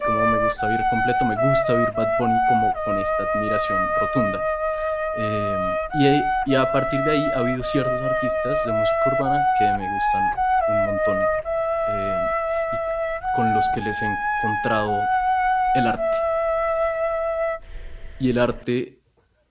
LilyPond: \new Staff \with { instrumentName = "flute" } { \time 4/4 \tempo 4 = 109 d''4 fis''4. e''8 dis''8 e''8 | fis''4 dis''2.~ | dis''2~ dis''8. fis''4 e''16~ | e''4.~ e''16 dis''2 e''16~ |
e''8. fis''4 gis''4 fis''8 e''8 dis''16~ | dis''8. e''2.~ e''16 | fis''4 gis''2 fis''4~ | fis''4 e''2. | }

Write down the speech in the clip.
como me gusta oír completo, me gusta oír Bad Bunny como con esta admiración rotunda. Eh, y, y, a partir de ahí ha habido ciertos artistas de música urbana que me gustan un montón eh, y con los que les he encontrado el arte. Y el arte,